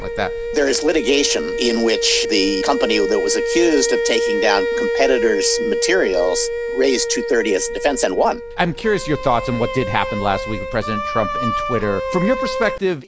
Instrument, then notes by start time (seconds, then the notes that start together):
viola
0.00 A#4
8.83 C5
10.81 D5
11.81 C5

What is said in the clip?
like that. There is litigation in which the company that was accused of taking down competitors' materials raised 230 as a defense and won. I'm curious your thoughts on what did happen last week with President Trump and Twitter. From your perspective,